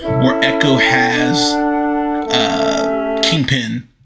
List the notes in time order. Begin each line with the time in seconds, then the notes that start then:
0.00 C#4 E4 A4 E5
0.84 G5
1.12 D4 F#5
2.25 A3 C#4 E5
2.84 G4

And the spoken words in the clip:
where Echo has uh, Kingpin